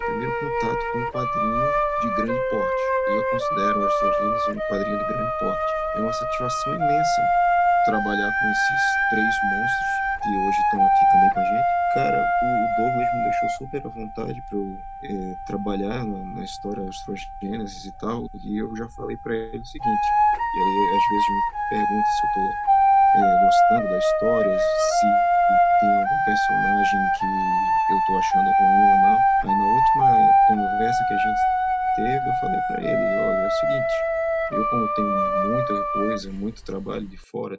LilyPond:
\new Staff \with { instrumentName = "flute" } { \time 4/4 \tempo 4 = 53 ais'4 d''4 c''4 d''4 | dis''2 f''4 g''4~ | g''4 gis''8 g''8 f''2 | g''1~ |
g''4. gis''8 ais''4 gis''4 | g''8 f''8 dis''4 f''4 g''4 | a''4 g''4 a''8 g''8 fis''4~ | fis''4 e''4. d''4. | }